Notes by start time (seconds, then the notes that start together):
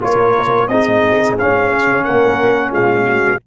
0.00 A#3 F4 A#4 C#5
0.67 C4 D#4 G#4 D#5
1.38 C#4 F5
2.04 A#3 A#4 F#5
2.70 G#3 F4 F5
3.06 F#4